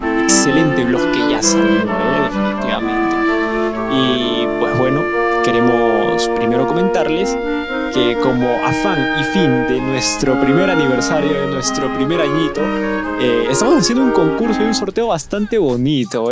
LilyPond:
<<
  \new Staff \with { instrumentName = "oboe" } { \time 4/4 \tempo 4 = 129 a'2 b'4 c''4 | a'4 b'8 c''8 d''2 | cis''4 d''2.~ | d''2 ais'4 f''4~ |
f''2 g''2~ | g''4 gis''4 f''2 | dis''2 cis''4 dis''8 cis''8 | c''4 ais'8 c''16 cis''16 ais'4 gis'4 | }
  \new Staff \with { instrumentName = "viola" } { \time 4/4 e'4 f'2 e'4 | d'2 e'4. f'8 | g'4 f'2.~ | f'1 |
ais'1~ | ais'4 c''4 gis'4 ais'4~ | ais'4 gis'2 ais'4 | gis'2 g'4 dis'4 | }
  \new Staff \with { instrumentName = "clarinet" } { \time 4/4 c'2 d'4 g4 | a4 g8 a8 b4 a4~ | a2. ais4~ | ais2.~ ais8 c'8 |
d'8 dis'8 f'8 d'8 dis'2~ | dis'2 cis'2~ | cis'4 c'4 f'4 dis'4~ | dis'4 f'4 dis'8 cis'8 c'4 | }
  \new Staff \with { instrumentName = "bassoon" } { \time 4/4 a8 g8 f4 e8 d8 e4 | fis4 g4 gis4 a4 | a,4 d2 ais4~ | ais1~ |
ais8 c'8 d'8 ais8 dis'2 | dis4 gis4 cis'8 c'8 ais8 gis8 | fis4 gis4 cis4 g4 | gis4 cis4 dis4 gis,4 | }
>>